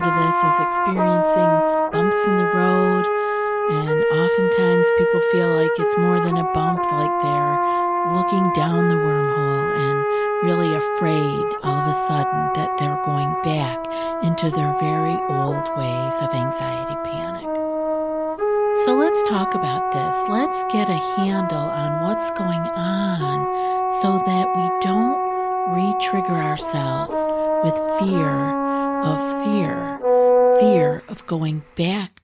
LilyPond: \new Staff \with { instrumentName = "trombone" } { \time 4/4 \tempo 4 = 62 f'4 dis'4 gis'2 | ais'2 gis'8 fis'8 f'4~ | f'4 gis'2. | fis'2 e'4 fis'4 |
e'2 dis'4 gis'4 | fis'2 e'2 | fis'2.~ fis'8 e'8 | dis'4 cis'2 b4 | }